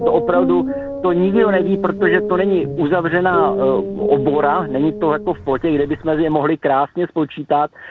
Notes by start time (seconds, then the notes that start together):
0.00 A#3
0.33 C4
0.66 C#4
1.32 G3
1.97 G#3
2.62 C#3
3.32 G3
3.97 G#3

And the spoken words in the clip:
To opravdu to nikdo neví, protože to není uzavřená uh, obora, není to jako v plotě, kde bychom je mohli krásně spočítat,